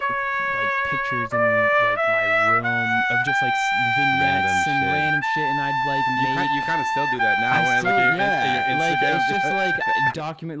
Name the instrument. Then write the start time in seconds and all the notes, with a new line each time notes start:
trumpet
0.00 C#5
1.31 D5
1.96 E5
2.63 F#5
3.25 G5
5.21 A5
7.18 G5
7.84 F5
8.18 G5
9.79 A5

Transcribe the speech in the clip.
like pictures in like my room of just like vignettes Random and shit. random shit, and I'd like you make. kind, you kind of still do that now I when I look at your, yeah, your Instagram. like it's just like document.